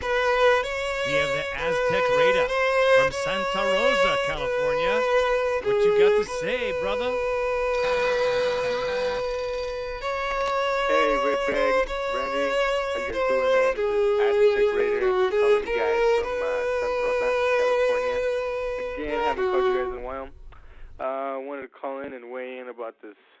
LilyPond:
\new Staff \with { instrumentName = "violin" } { \time 4/4 \tempo 4 = 96 b'4 cis''4. b'4. | c''4 cis''2 b'4~ | b'4 gis'4 b'2~ | b'1 |
cis''2~ cis''8 c''8 cis''4~ | cis''4 c''4 gis'2 | fis'8 gis'8 ais'4 b'2~ | b'2~ b'8 ais'8 fis'4 | }